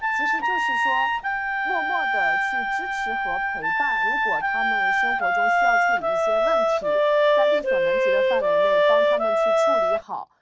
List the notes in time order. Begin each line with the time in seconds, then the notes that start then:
0.00 A5
0.40 A#5
1.22 G5
3.62 A5
4.41 G5
5.19 F5
6.00 E5
6.81 D5
7.63 C5
8.41 D5
9.19 E5